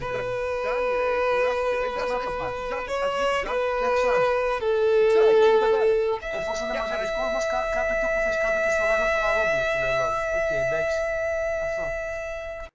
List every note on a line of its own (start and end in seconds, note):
0.01 2.87 B4
2.87 3.45 C#5
3.47 4.60 B4
4.60 6.19 A4
6.21 12.69 E5